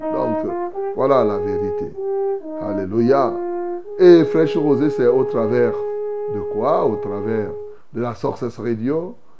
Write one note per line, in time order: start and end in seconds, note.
0.00 0.46 D#4
0.46 0.70 F4
0.73 0.94 G4
0.94 1.90 G#4
1.93 2.40 G4
2.40 2.88 D#4
2.90 3.84 F4
3.84 7.80 G#4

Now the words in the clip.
Donc, voilà la vérité. Alléluia. Et Fraîche Rosée, c'est au travers de quoi? Au travers de la Sources Radio,